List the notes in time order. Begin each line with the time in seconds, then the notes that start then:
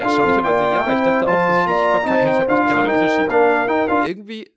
0.00 D4 F4 A4 F5
0.25 C4
0.43 A#3 D5 G5
0.85 C4 E4 C5
1.26 F3 F4 A5
1.66 A#3 D5 A#5
2.02 C4 D#4 C5 A5
2.26 G5
2.47 D4 F4 F5
2.65 A#4
2.85 D#4 G5
3.28 A#3 D4 F5
3.66 D#4 G5
3.87 D4 F4 F5